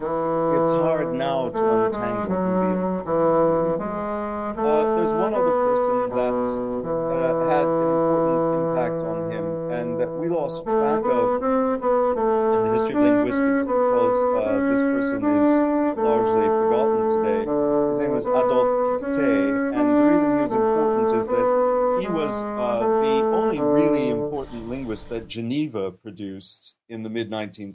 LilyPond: \new Staff \with { instrumentName = "bassoon" } { \time 4/4 \tempo 4 = 79 e2 a8 gis8 fis4 | e4 gis4 a4 b4 | b,4 e2.~ | e2 a8 b8 c'8 b8 |
a4 d'8 cis'8 b4 cis'4 | d'4 a2 d4 | b4 cis'4 d'4 a4 | b4 gis4 a4 d4 | }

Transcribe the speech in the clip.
it's hard now to untangle who the influences really were. Uh, there's one other person that uh, had an important impact on him and that we lost track of in the history of linguistics because uh, this person is largely forgotten today. His name was Adolphe Pictet, and the reason he was important is that he was uh, the only really important linguist that Geneva produced in the mid 19th